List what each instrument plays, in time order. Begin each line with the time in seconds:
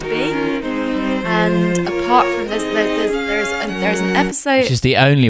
0.00 cello D#3, viola D#4, violin F#4 A#4
0.30 viola C#4, violin F4
0.60 cello G#3, viola C4, violin D#4 C5
0.93 cello G3
1.23 cello F3, viola F4, violin C5
1.83 cello A#3, violin A#4 C#5
2.46 cello C4, viola D#4, violin G#4 D#5
3.09 cello C#4, viola C#4, violin F5
3.67 cello F#3, violin A#4 F#5